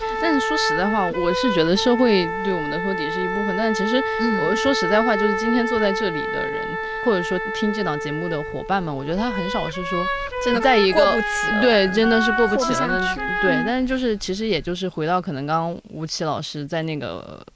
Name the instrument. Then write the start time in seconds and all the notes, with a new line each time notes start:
oboe
0.00 A4
1.12 B4
1.74 A4
9.15 B4
9.72 C#5
10.31 B4
10.59 A4
10.88 G#4
12.01 F#4
12.60 E4
12.87 F#4
13.16 G#4